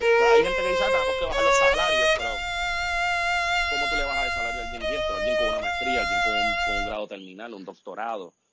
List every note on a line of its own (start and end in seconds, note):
0.00 0.42 A#4
0.42 1.29 C5
1.32 1.74 C#5
1.74 2.17 D#5
2.19 4.79 F5
4.80 5.62 D#5
5.62 6.92 F5